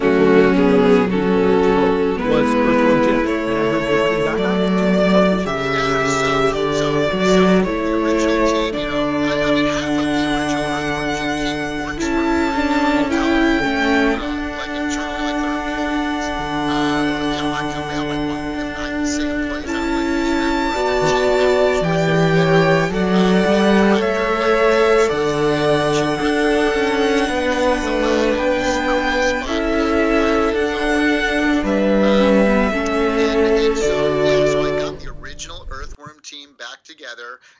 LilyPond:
<<
  \new Staff \with { instrumentName = "violin" } { \time 4/4 \tempo 4 = 55 fis'8 gis'8 a'4 b'4 cis''4 | d''4 e''4 d''4 cis''4 | d''4 fis''2 a''4 | g''4 fis''2.~ |
fis''2 a''2 | g''4 fis''4 e''4 fis''4~ | fis''2 g''4 e''4 | fis''4 e''2 d''4 | }
  \new Staff \with { instrumentName = "violin" } { \time 4/4 cis'4 fis'4 e'2 | a'8 d''8 a'2.~ | a'1~ | a'1~ |
a'2. d''4~ | d''8 cis''8 d''4 cis''4 d''4 | a'4 b'2 a'4~ | a'4 b'4 a'2 | }
  \new Staff \with { instrumentName = "viola" } { \time 4/4 a8 b8 cis'4 b4 a4~ | a4 g'4. fis'8 e'4 | d'2. e'8 d'8 | e'8 cis'8 d'2.~ |
d'2 e'4 fis'4 | g'4 a'2. | d'2. e'4 | d'4. cis'16 b16 cis'4 fis'4 | }
  \new Staff \with { instrumentName = "cello" } { \time 4/4 fis2 gis4 a4 | fis4 cis4 d8 fis8 a4 | d2. cis'4~ | cis'8 a8 d'2 d4~ |
d4 d'4 cis'4 b4 | e4 fis8 g8 a4 d4 | d'8 cis'8 b8 a8 b4 cis'4 | d'4 g4 a4 d4 | }
>>